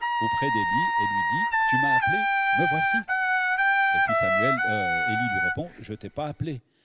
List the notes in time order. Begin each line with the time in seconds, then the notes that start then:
0.00 A#5
1.51 A5
2.01 G5
3.07 F#5
3.57 G5
4.07 E5
4.57 F#5